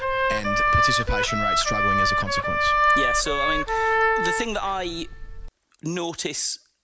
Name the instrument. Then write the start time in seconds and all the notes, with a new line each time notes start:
oboe
0.00 C5
0.43 D5
1.07 B4
1.26 E5
1.64 D5
2.26 C#5
2.42 D5
3.24 C#5
3.67 A4